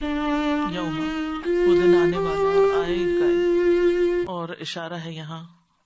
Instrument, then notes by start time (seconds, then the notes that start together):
viola
0.01 D4
0.71 D#4
1.44 F4
2.13 G4
2.85 F4